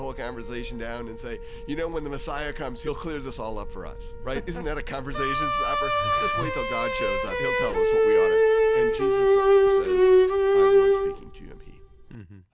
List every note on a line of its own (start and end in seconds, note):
0.00 5.14 A#4
5.14 6.42 D5
6.42 7.28 C5
7.29 7.71 B4
7.74 8.99 A4
8.99 9.85 G4
9.85 10.28 F#4
10.28 11.14 G4